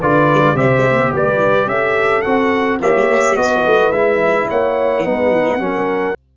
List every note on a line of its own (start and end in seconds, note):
0.00 0.54 D3
0.00 0.55 F4
0.00 0.55 B4
0.00 0.56 D5
0.54 1.10 C3
0.54 2.23 G4
0.54 1.11 C5
0.54 1.12 E5
1.13 1.66 G3
1.13 1.69 B4
1.13 1.68 D5
1.66 2.22 C#4
1.66 2.81 A4
1.66 2.21 E5
2.21 2.80 C4
2.21 2.80 F#4
2.21 2.77 F#5
2.80 3.36 A#3
2.80 3.36 G4
2.80 3.37 C#5
2.80 3.36 E5
3.36 3.64 B3
3.36 3.92 F#4
3.36 4.49 B4
3.36 3.92 D#5
3.65 3.90 A3
3.90 4.46 G#3
3.90 5.04 E4
3.90 4.48 E5
4.49 5.05 A#3
4.49 5.05 C#5
4.49 6.15 F#5
5.04 5.59 B3
5.04 5.59 D#4
5.04 5.61 B4
5.59 6.15 F#3
5.59 6.15 C#4
5.59 6.15 A#4